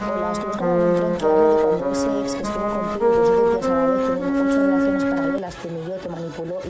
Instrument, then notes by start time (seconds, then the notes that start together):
bassoon
0.00 G#3
0.59 F3
1.20 D#3
1.78 C#3
2.42 G#3
2.99 A#3
3.60 C4
4.18 C#4